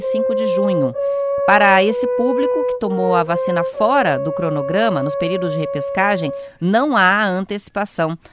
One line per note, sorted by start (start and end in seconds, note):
0.00 0.93 C5
0.93 1.86 C#5
1.86 2.80 B4
2.81 3.26 A#4
3.26 3.73 C5
3.73 6.55 C#5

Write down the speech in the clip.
5 de junho. Para esse público que tomou a vacina fora do cronograma, nos períodos de repescagem, não há antecipação